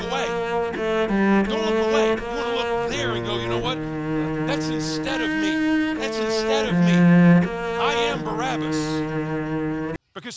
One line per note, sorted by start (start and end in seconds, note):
0.00 0.72 A#3
0.76 1.08 A3
1.08 1.45 G3
1.46 2.18 A3
2.18 2.90 A#3
2.91 3.63 A#2
3.63 5.06 D#3
5.06 5.96 D#4
5.96 6.68 A3
6.70 7.42 F3
7.44 8.14 A#3
8.14 9.95 D#3